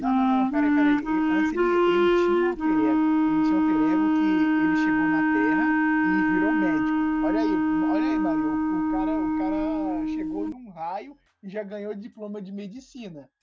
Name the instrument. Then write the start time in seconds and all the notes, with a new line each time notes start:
clarinet
0.00 C4
0.50 D4
1.02 D#4
1.54 F4
2.56 D#4